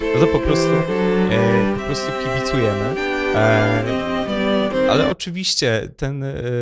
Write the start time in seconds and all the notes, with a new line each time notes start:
0.00 A3 E4 A4 C5
0.44 E3 G4
0.87 F#3 D4 A4
1.30 G3 G4 B4
1.75 C4 E5
2.95 B3 D4 G5
3.39 F5
3.81 C4 D#5
4.26 G3 B3 D5
4.70 D#3 C4 C5
4.93 D3 D5